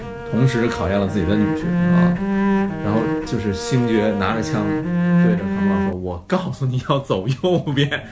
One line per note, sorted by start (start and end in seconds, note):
0.00 1.07 A#3
1.07 1.60 D#3
1.62 2.15 F3
2.17 2.68 G3
2.68 3.22 D#3
3.24 4.31 A#3
4.31 4.84 D#3
4.84 5.37 F3
5.40 5.93 G3